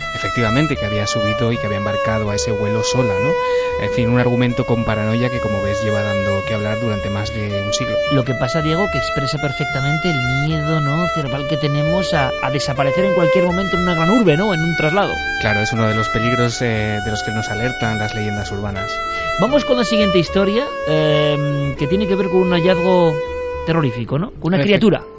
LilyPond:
\new Staff \with { instrumentName = "violin" } { \time 4/4 \tempo 4 = 80 e''4 d''4 cis''4 b'4~ | b'2 cis''2~ | cis''2 d''4 e''4~ | e''8 f''4. e''4 d''4~ |
d''4 c''4 e''4 fis''4 | g''4 e''4 fis''2~ | fis''4 e''4 d''4 cis''4~ | cis''4 b'2. | }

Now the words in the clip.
Efectivamente, que había subido y que había embarcado a ese vuelo sola, ¿no? En fin, un argumento con paranoia que, como ves, lleva dando que hablar durante más de un siglo. Lo que pasa, Diego, que expresa perfectamente el miedo no cerebral que tenemos a, a desaparecer en cualquier momento en una gran urbe, ¿no? En un traslado. Claro, es uno de los peligros eh, de los que nos alertan las leyendas urbanas. Vamos con la siguiente historia, eh, que tiene que ver con un hallazgo terrorífico, ¿no? Con una Efe- criatura.